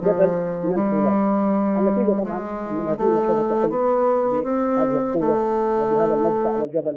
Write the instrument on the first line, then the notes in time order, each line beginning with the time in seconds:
bassoon
0.00 F3
0.74 G3
2.23 G#3
2.97 A3
3.69 B3
4.43 C4
5.20 A3